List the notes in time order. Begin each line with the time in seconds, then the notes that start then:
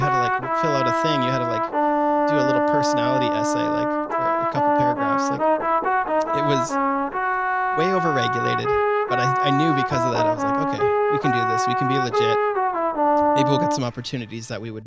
0.00 F#4
0.43 E4
1.72 D4
4.11 E4
4.54 D4
4.96 C#4
5.39 D#4
5.60 E4
5.84 F#4
6.07 D#4
6.26 E4
6.68 C#4
7.12 F#4
8.64 G#4
9.08 F#4
9.90 E4
10.17 D#4
10.36 C#4
10.78 G#4
11.23 F#4
12.12 G#4
12.55 F#4
12.74 E4
12.94 D4